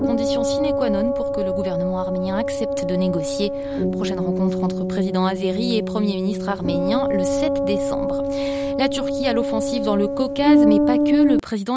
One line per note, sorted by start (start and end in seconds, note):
0.00 3.77 C#4
3.77 6.63 F#3
6.64 10.43 C#4
10.43 11.38 D4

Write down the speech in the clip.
condition sine qua non pour que le gouvernement arménien accepte de négocier. Prochaine rencontre entre président azéri et premier ministre arménien le 7 décembre. La Turquie à l'offensive dans le Caucase, mais pas que. Le président